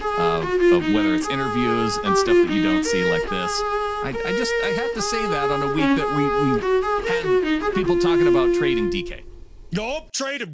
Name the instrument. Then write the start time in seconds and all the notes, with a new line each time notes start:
viola
0.00 G#4
0.42 F#4
0.59 F4
0.80 D#4
1.23 G#4
2.05 G4
2.26 F4
2.48 D#4
2.85 A#4
3.26 G#4
4.13 A#4
4.97 G#4
5.78 C#4
5.98 G#4
6.61 F#4
6.82 G#4
7.04 A#4
7.23 F#4
7.42 D#4
7.61 G#4
7.72 F#4
7.84 F4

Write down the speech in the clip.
of of whether it's interviews and stuff that you don't see like this. I, I just I have to say that on a week that we we had people talking about trading DK. Nope, trade him.